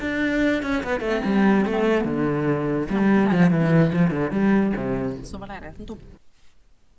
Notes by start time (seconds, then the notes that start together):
0.00 D4
0.62 C#4
0.83 B3
1.00 A3
1.24 G3
1.65 A3
2.04 D3
2.89 G3
3.31 F3
3.50 E3
3.92 F3
4.10 D3
4.31 G3
4.76 C3